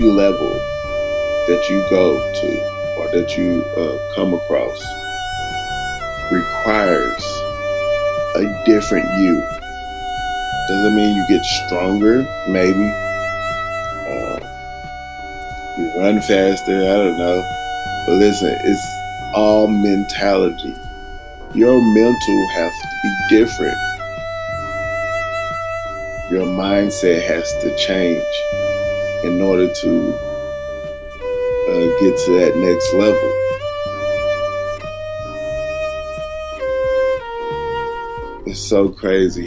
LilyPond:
\new Staff \with { instrumentName = "violin" } { \time 4/4 \tempo 4 = 50 d''1 | fis''4 e''4 d''4 e''4 | fis''2 e''2 | fis''1~ |
fis''2 a''4 g''8 fis''8 | e''2 d''2~ | d''2 b'4 c''4 | d''4 dis''4. c''8 ais'4 | }